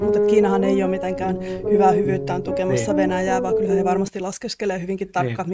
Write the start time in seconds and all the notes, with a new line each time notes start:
0.00 G#3
0.40 A#3
0.61 C4
0.81 C#4
1.22 F#3
1.64 G#3
2.04 C#3
2.47 C#4
2.87 D4
3.08 C#4
3.27 B3
3.47 A3
3.66 G3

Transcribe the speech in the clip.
Mutta Kiinahan ei ole mitenkään hyvää hyvyyttään tukemassa niin. Venäjää, vaan kyllä he varmasti laskeskelee hyvinkin tarkkaan, niin.